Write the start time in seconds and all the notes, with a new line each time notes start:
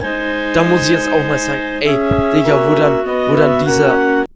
0.00 G#3 D#4 C5 G#5
1.82 C#4 G#4 E5
2.43 A#3 F#4
3.03 B3 D#5
3.35 E5
3.64 A#3 C#4 F#5